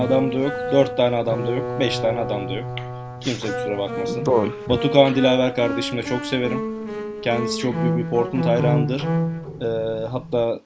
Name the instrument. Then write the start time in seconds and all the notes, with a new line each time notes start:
double bass
0.00 A#3
0.42 B3
1.28 B2
3.45 B3
3.86 A#3
4.28 G#3
4.71 A#3
5.15 B3
5.57 C#4
6.04 D4
6.43 A3
6.86 G#3
7.29 A3
7.72 E3
8.14 F#3
8.36 E3
8.58 D3
9.02 E3